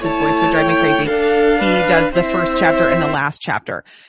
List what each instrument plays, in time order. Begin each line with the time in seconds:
0.00 cello A3, viola E4, violin C#5 A5
0.55 violin G5
1.04 viola D4, cello D4, violin A4 F5
1.59 violin B4
2.11 cello C4, viola E4, violin C5 E5